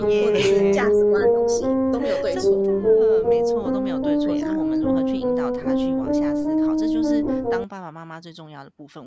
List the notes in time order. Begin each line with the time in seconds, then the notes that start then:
0.01 G#3
0.41 G3
0.80 G#3
1.20 A#3
1.61 C4
1.99 C#4
2.42 G3
2.83 A3
3.23 A#3
3.64 C4
4.02 D4
4.41 D#4
4.83 C4
5.21 B3
5.64 C4
6.06 D4
6.44 D#4
7.03 D4
7.26 C4
7.44 A#3